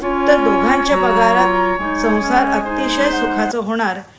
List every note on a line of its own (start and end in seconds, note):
0.00 0.88 C#4
0.00 0.88 F4
0.00 2.64 C#5
0.00 0.89 G#5
0.89 1.78 F#3
0.89 1.33 F#4
0.89 1.77 A#5
1.33 1.78 F4
1.78 3.51 G#3
1.78 2.19 D#4
1.78 3.10 G#5
2.19 2.63 C#4
2.64 3.51 D#4
2.64 3.51 C5
3.10 3.51 F#5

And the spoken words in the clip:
तर दोघांच्या पगारात संसार अतिशय सुखाचं होणार